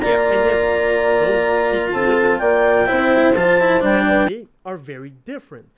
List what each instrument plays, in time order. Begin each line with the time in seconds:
0.00 bassoon A#3, cello F4, horn D5, clarinet A#5
1.91 bassoon C4, horn A4, clarinet A5
2.38 bassoon A#3, horn D5, clarinet G5
2.86 bassoon C4, cello E4, horn C5
3.34 bassoon F3, cello F4, clarinet A5
3.60 cello E4
3.80 bassoon G3, cello D4, clarinet G5
4.08 horn B4